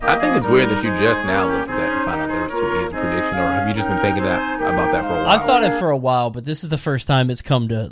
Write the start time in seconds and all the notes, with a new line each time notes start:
0.00 D#3 A#3 G4 D#5
0.19 F3 G#4
0.40 G3 D#4 A#4
0.83 G#3 G#4 C5
1.22 A#3 C#4 C#5
1.47 G4
1.66 C4 D#4 G#4 C5
1.87 C#4
2.06 D#4 G4 A#4
2.27 G#4 C5
2.48 A#3 F4 A#4 C#5
2.90 C4 D#4 G#4 D#5
3.32 C#4 F5
3.74 D#4 A#4 G5
4.17 C4 C5 G#5
4.57 A#3 G4 G5
4.96 G#3 C5 F5
5.40 A#3 D4 A#4
5.62 G#4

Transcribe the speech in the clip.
I think it's weird that you just now looked at that and found out that there was two E's in prediction, or have you just been thinking that about that for a while? I thought it for a while, but this is the first time it's come to